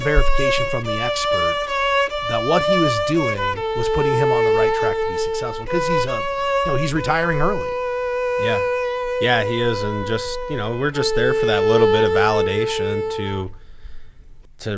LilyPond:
\new Staff \with { instrumentName = "violin" } { \time 4/4 \tempo 4 = 143 cis''2 d''2 | cis''4 d''2~ d''8 cis''8 | b'8 a'2.~ a'8~ | a'4. b'4 cis''4.~ |
cis''8 b'2.~ b'8~ | b'1~ | b'2 a'2~ | a'1 | }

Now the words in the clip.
verification from the expert that what he was doing was putting him on the right track to be successful because he's a, you know, he's retiring early. Yeah. Yeah, he is and just, you know, we're just there for that little bit of validation to to